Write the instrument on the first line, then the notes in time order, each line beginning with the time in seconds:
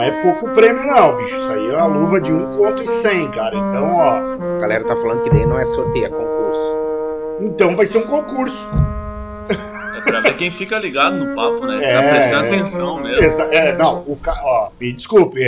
bassoon
0.00 D#4
0.44 C4
0.87 B3
1.29 C4
1.78 G3
2.18 C3
2.61 C4
2.85 A#3
3.03 G#3
3.52 G3
3.96 C4
4.38 F3
4.82 A#3
6.08 D#3
7.89 G#3
10.94 C#4
11.39 A#3
11.59 C4
11.86 C#4
12.26 G#3
12.48 G3
12.71 F3
12.93 C#3
13.17 D#3
13.60 F3